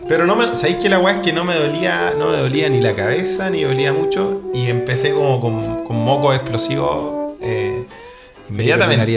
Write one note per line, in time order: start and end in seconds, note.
0.00 1.48 F4
1.48 1.97 E4
1.97 2.46 A4
2.50 2.96 G4
2.96 3.43 F#4
3.43 4.42 G4
4.42 4.91 F#4
4.91 5.40 G4
5.42 5.90 E4
5.90 6.39 D4
6.40 6.89 E4
6.90 7.38 D4
7.38 7.87 F#4